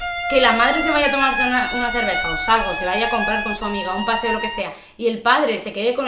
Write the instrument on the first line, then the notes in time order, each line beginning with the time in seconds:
violin
0.00 F5
1.02 G#5
1.51 F#5
2.55 G#5
3.61 A#5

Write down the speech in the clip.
que la madre se vaya a tomarse una, una cerveza o salgo, se vaya a comprar con su amiga un paseo, lo que sea, y el padre se quede con